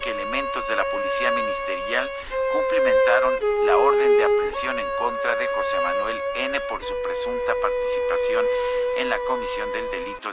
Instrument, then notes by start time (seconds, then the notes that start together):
violin
0.00 C#5
2.30 C5
3.40 G#4
4.53 C#5
6.81 B4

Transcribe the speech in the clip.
que elementos de la Policía Ministerial cumplimentaron la orden de aprehensión en contra de José Manuel N. por su presunta participación en la comisión del delito